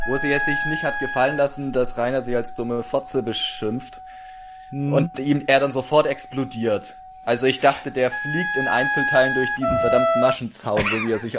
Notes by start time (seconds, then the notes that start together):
0.00 G#5
1.44 F#5
8.10 G#5
9.61 E5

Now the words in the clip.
wo sie es sich nicht hat gefallen lassen, dass Rainer sie als dumme Fotze beschimpft hm. und ihm er dann sofort explodiert. Also ich dachte, der fliegt in Einzelteilen durch diesen verdammten Maschenzaun, so wie er sich